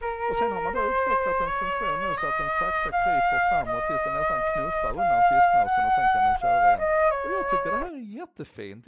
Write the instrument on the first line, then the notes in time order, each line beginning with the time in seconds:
flute
0.01 A#4
0.74 C5
1.46 C#5
2.17 D#5
2.91 F5
3.65 D#5
4.96 F5
5.64 F#5
6.40 F5
6.78 D#5
7.10 C#5